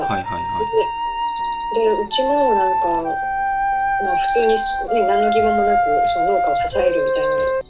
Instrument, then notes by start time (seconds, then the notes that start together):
flute
0.00 G5
0.23 A#5
2.10 A5
3.03 G5
4.86 F5
6.72 C5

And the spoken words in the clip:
うんはいはいはい。ででうちもなんか、まあ、普通に、ね、何の疑問もなくその農家を支えるみたいな、ね